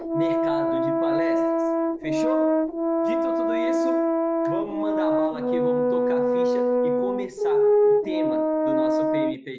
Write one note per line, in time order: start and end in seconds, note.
0.00 2.00 E4
2.02 2.67 D#4
2.67 4.67 E4
4.68 5.32 D#4
5.32 7.32 B3
7.37 8.03 G#4
8.03 9.35 D#4